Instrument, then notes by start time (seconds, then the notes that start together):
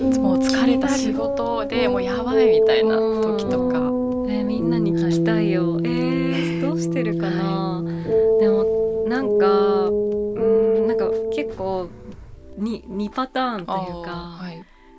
tuba
0.00 C4
1.14 C#4
1.73 B3
2.29 A3
3.45 B3
4.58 E3
8.07 A3
9.20 G#3
10.37 A3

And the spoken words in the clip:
もう疲れた仕事でもうやばいみたいな時とか。えーみんなに聞きたいよ、えーどうしてるかな、でもなんかうんなんか結構 に2パターンというか、はい。